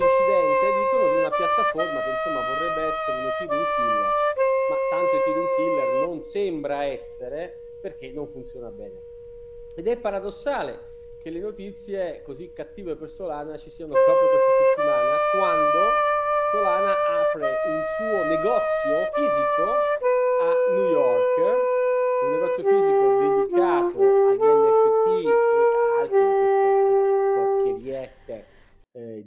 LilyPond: \new Staff \with { instrumentName = "saxophone" } { \time 4/4 \tempo 4 = 69 c''4. d''8 dis''2 | d''4 c''2 ais'4~ | ais'1~ | ais'1 |
c''4 d''2. | dis''2 d''4 b'4~ | b'2 g'4 f'8 g'8 | a'4 ais'4 g'2 | }